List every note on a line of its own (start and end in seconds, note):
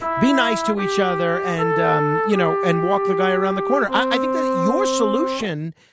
0.00 0.77 E4
0.77 1.55 G4
1.58 2.32 A4
2.32 3.87 G4
3.87 5.43 C4